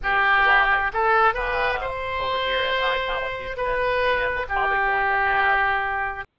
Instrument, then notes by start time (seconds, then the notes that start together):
oboe
0.02 G4
0.93 A4
1.34 B4
1.81 C5
3.56 B4
4.49 G4